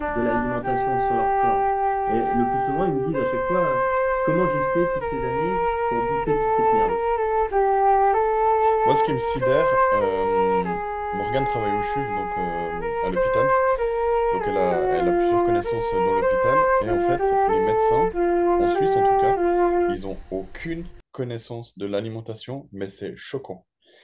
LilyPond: \new Staff \with { instrumentName = "flute" } { \time 4/4 \tempo 4 = 96 d'4 g'2.~ | g'4 c''2. | ais'2 a'4 ais'8 a'8 | g'4 a'4. ais'8 c''4 |
ais'4 gis'2.~ | gis'8 ais'8 c''4 ais'4 gis'8 fis'8 | f'4 ais'4 c''4 f'8 g'8 | a'4 f'4 g'4 f'4 | }